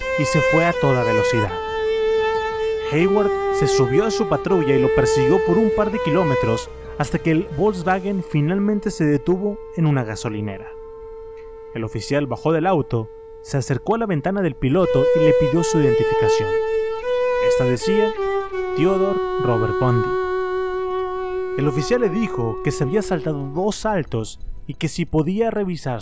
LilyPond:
\new Staff \with { instrumentName = "violin" } { \time 4/4 \tempo 4 = 81 c''4 b'4 a'2 | g'2 a'2 | b'4 a'2.~ | a'1~ |
a'1 | b'4 a'2 b'4 | a'8 g'8 fis'2.~ | fis'1 | }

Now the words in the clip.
y se fue a toda velocidad. Hayward se subió a su patrulla y lo persiguió por un par de kilómetros hasta que el Volkswagen finalmente se detuvo en una gasolinera. El oficial bajó del auto, se acercó a la ventana del piloto y le pidió su identificación. Esta decía Theodore Robert Bundy. El oficial le dijo que se había saltado dos saltos y que si podía revisar